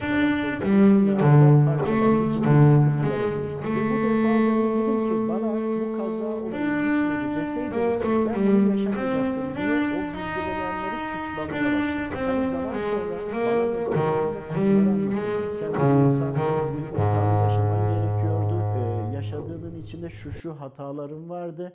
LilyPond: \new Staff \with { instrumentName = "double bass" } { \time 4/4 \tempo 4 = 99 d'4 g4 d4 a4 | d4 gis4 a2~ | a2~ a8. d'4~ d'16~ | d'8. ais8 a8 g4 c'4 d'16~ |
d'8. dis'2~ dis'16 d'4 | c'4 gis4 ais4 dis4 | g4 gis4 cis4 dis4 | gis,1 | }